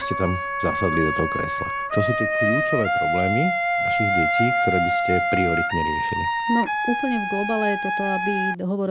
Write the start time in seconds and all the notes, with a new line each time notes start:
0.00 C#5
1.90 D#5
2.84 F5
5.69 A#5
6.66 G#5